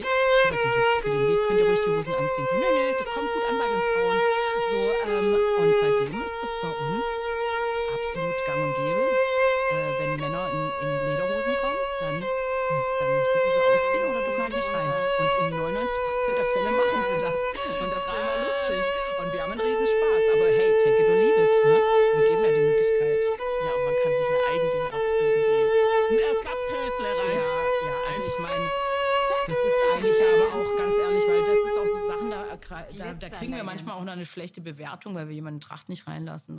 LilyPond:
\new Staff \with { instrumentName = "violin" } { \time 4/4 \tempo 4 = 59 c''8 ais'8 gis'4 c''4 ais'4~ | ais'4 gis'4 ais'2 | c''2 cis''2 | c''2~ c''16 cis''4 b'8.~ |
b'4~ b'16 cis''2 a'8.~ | a'2. b'4~ | b'8 a'4. b'2 | cis''4 b'8 a'8 gis'2 | }